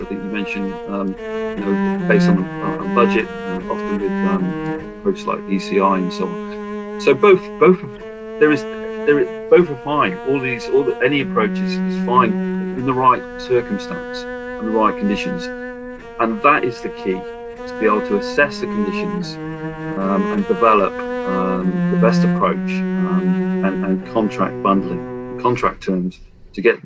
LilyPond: \new Staff \with { instrumentName = "cello" } { \time 4/4 \tempo 4 = 75 ais4. a8 g8 f8 dis8 g8 | ais8 gis8 g8 dis8 gis2~ | gis2 a2 | ais2 fis2 |
b1 | ais2 b4 gis4 | dis4 gis8 ais8 b4 f4 | fis2 b,2 | }